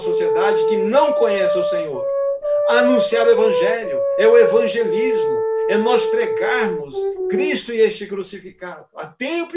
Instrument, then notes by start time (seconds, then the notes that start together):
horn
0.00 A4
0.93 D5
1.92 C#5
2.41 D5
3.10 C#5
3.32 B4
3.81 C#5
4.75 A4
6.92 G4
7.15 F#4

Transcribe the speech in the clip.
sociedade que não conhece o Senhor? Anunciar o Evangelho, é o evangelismo, é nós pregarmos Cristo e este crucificado, a tempo